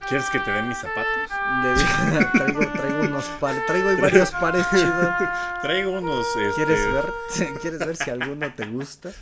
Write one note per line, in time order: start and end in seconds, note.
0.01 0.84 G4
0.84 1.27 A4
1.29 2.13 G4
2.13 2.53 F#4
2.53 3.39 D4
3.44 4.09 A4
4.09 4.31 G4
4.31 6.01 F4
6.01 7.72 A#4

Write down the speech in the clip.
¿Quieres que te den mis zapatos? Le dije, traigo, traigo unos pares, traigo varios pares chidos. Traigo unos, este... ¿Quieres ver? ¿Quieres ver si alguno te gusta?